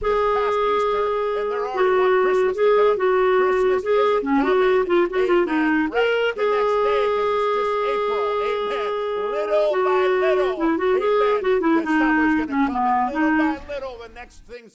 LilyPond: \new Staff \with { instrumentName = "clarinet" } { \time 4/4 \tempo 4 = 142 gis'1 | fis'2 gis'4 fis'4~ | fis'4 gis'4 cis'8 fis'4 f'8 | fis'8 f'8 dis'4 ais'4 gis'4~ |
gis'1~ | gis'2. fis'4~ | fis'4 e'8 fis'8 gis'4 fis'8 e'8 | dis'4. cis'8 b4 dis'4 | }